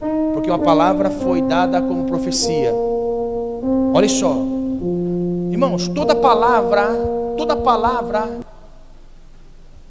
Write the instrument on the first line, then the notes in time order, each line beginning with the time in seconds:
tuba
0.01 D#4
0.59 D4
1.19 C4
2.42 A#3
3.62 C4
4.79 F3
6.01 A#3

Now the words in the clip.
porque uma palavra foi dada como profecia. Olha só, irmãos, toda palavra, toda palavra